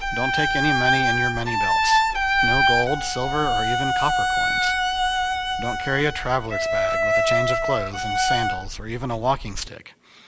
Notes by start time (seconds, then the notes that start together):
0.00 G5
1.45 A5
2.15 G5
2.86 F#5
6.49 E5
7.92 F#5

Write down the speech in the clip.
Don't take any money in your money belts, no gold, silver, or even copper coins. Don't carry a traveler's bag with a change of clothes and sandals, or even a walking stick.